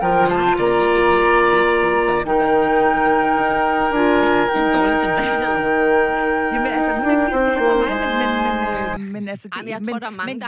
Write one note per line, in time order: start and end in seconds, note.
0.00 0.56 F3
0.00 2.25 F4
0.00 0.28 A#4
0.00 0.28 G5
0.28 0.56 C5
0.28 0.57 A5
0.57 2.24 A#3
0.57 2.26 D5
0.57 2.24 A#5
2.24 3.35 D#3
2.24 3.93 D#4
2.24 7.30 A#4
2.24 3.93 G5
3.35 3.90 D#4
3.90 4.46 D4
3.90 4.49 F4
3.90 4.48 G#5
4.48 8.97 D#4
4.48 5.60 D#4
4.48 7.84 G5
5.60 6.72 D#3
6.74 7.02 D#4
7.02 7.30 D4
7.30 7.58 C4
7.30 8.97 C5
7.58 7.86 A#3
7.85 8.97 G#3
7.85 8.97 G#5